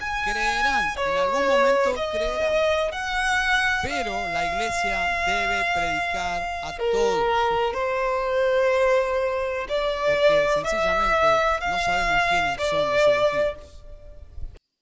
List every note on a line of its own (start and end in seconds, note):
0.00 0.96 G#5
0.96 1.93 C#5
1.96 2.91 D#5
2.91 3.88 F#5
3.89 6.79 F5
6.79 7.73 A#4
7.73 9.67 C5
9.69 10.63 D5
10.63 11.60 E5
11.60 12.57 F5
12.58 13.54 D5